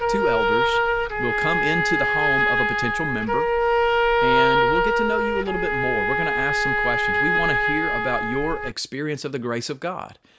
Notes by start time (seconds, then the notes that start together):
0.00 A#4
1.10 G#4
3.27 A#4
5.45 G#4